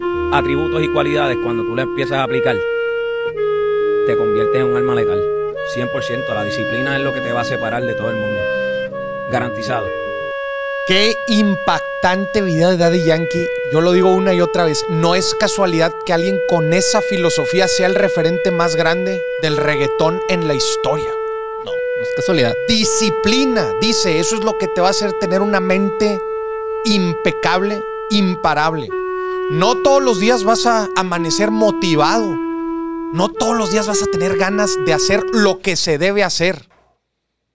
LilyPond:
\new Staff \with { instrumentName = "clarinet" } { \time 4/4 \tempo 4 = 54 f'2 ais'4 gis'4~ | gis'4 cis''2 c''4 | cis''2.~ cis''8 b'8~ | b'8 a'2 b'4.~ |
b'4. a'2 b'8~ | b'8 a'2.~ a'8~ | a'2 fis'2 | e'2 a'8 g'8 fis'4 | }